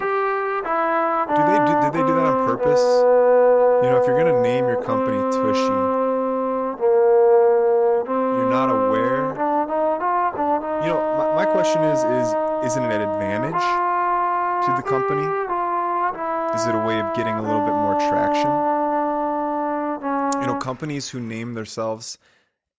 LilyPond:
\new Staff \with { instrumentName = "trombone" } { \time 4/4 \tempo 4 = 93 g'4 e'4 d'4 c'4 | b2.~ b8 c'8~ | c'2~ c'8 ais4.~ | ais8 c'2 d'8 dis'8 f'8 |
d'8 dis'2.~ dis'8~ | dis'4 f'2 g'4 | f'4 e'2 d'4~ | d'2. cis'4 | }